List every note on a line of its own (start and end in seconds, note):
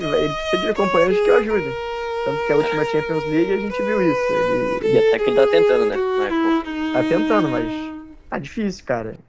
0.00 0.74 D#5
0.75 1.09 C#5
1.09 1.46 G#4
1.49 3.69 A#4
3.69 4.80 B4
4.82 5.18 A4
5.18 5.92 G#4
5.94 6.29 F#4
6.29 6.64 E4
6.64 8.12 D#4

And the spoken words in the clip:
Ele precisa de companheiros que o ajudem. Tanto que a última Champions League a gente viu isso. Ele, ele E até que ele tá tentando, né? Mas, pô. tá tentando, mas tá difícil, cara.